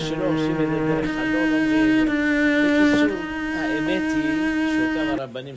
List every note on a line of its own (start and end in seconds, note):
0.00 1.03 D#3
1.05 2.07 D#4
2.07 3.09 D4
3.09 5.16 D#4